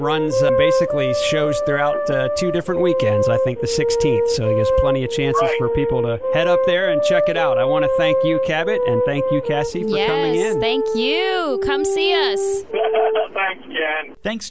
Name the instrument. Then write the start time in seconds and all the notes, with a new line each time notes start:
horn
0.00 A#4
0.29 C5
0.87 D5
2.66 C5
3.56 A#4
4.41 C5
5.02 A#4
6.20 C5
6.79 D5
7.35 C5
8.55 B4
9.14 C5
9.42 A#4
9.72 A4
11.46 G4
12.69 A4